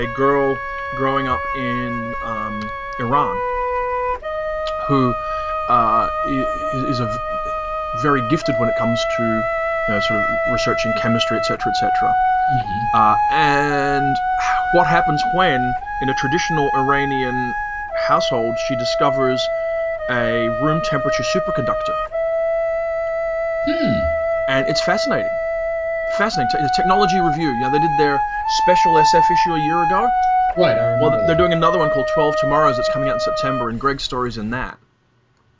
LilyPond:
\new Staff \with { instrumentName = "flute" } { \time 4/4 \tempo 4 = 57 cis''2. b'4 | dis''1 | e''2. fis''4 | gis''4 fis''2 gis''4~ |
gis''4 e''2 dis''4~ | dis''4 e''2.~ | e''4 fis''4 gis''4 a''4 | gis''8 fis''8 e''4 dis''2 | }